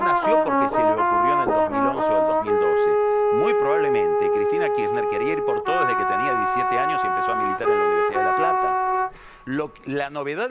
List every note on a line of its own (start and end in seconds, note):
0.00 0.23 F4
0.23 0.46 D#4
0.46 0.71 C#4
0.73 0.97 D#4
0.97 1.46 F4
1.49 1.70 D#4
1.70 1.95 C#4
1.98 2.46 D#4
2.46 5.65 G#4
5.65 7.61 F#4
7.63 8.12 G#4
8.13 9.12 F#4